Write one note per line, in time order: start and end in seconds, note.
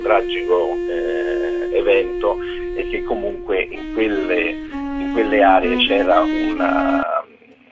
0.00 3.74 F4
3.74 4.67 D#4
4.71 5.62 C#4
5.62 5.86 B3
5.86 6.09 C#4
6.09 6.56 D#4
6.56 7.03 C#4